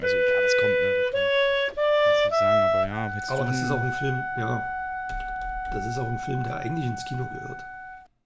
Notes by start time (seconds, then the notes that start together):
0.02 B4
1.13 C#5
1.76 D5
2.30 E5
2.87 F#5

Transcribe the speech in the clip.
Also egal, was kommt, ne? Da kann Kannst nicht sagen, aber ja. aber das ist auch ein Film, ja. Das ist auch ein Film, der eigentlich ins Kino gehört.